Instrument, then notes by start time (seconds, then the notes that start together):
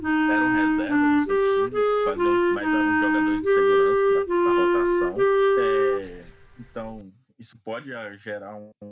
clarinet
0.00 D#4
0.86 D4
1.26 G4
1.71 G#4
2.15 F4
2.59 D#4
3.42 G4
4.26 F4
5.15 G4